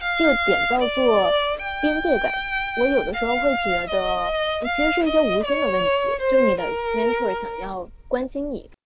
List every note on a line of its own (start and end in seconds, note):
0.00 0.77 F5
0.80 1.57 D5
1.58 3.12 G5
3.13 3.87 F5
3.87 4.64 D#5
4.64 5.02 F5
5.06 5.43 D#5
5.43 6.19 C#5
6.19 6.57 C5
6.57 7.72 A#4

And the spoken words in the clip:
这个点叫做边界感。我有的时候会觉得，呃其实是一些无心的问题，就是你的 mentor 想要关心你，